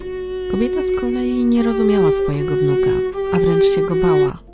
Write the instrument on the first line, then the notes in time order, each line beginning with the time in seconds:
viola
0.00 F#4
1.56 G4
2.34 F#4
3.13 G4
3.90 F#4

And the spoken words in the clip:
Kobieta z kolei nie rozumiała swojego wnuka, a wręcz się go bała.